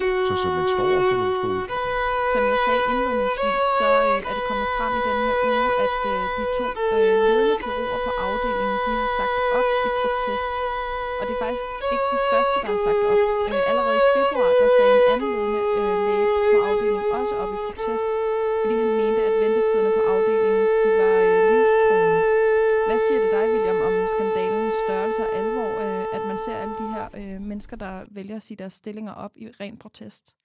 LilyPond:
\new Staff \with { instrumentName = "violin" } { \time 4/4 \tempo 4 = 71 fis'2 b'2 | cis''4 b'2. | a'4 b'2.~ | b'2 cis''4 gis'4 |
cis''4 b'4 gis'2~ | gis'4 a'2.~ | a'1~ | a'1 | }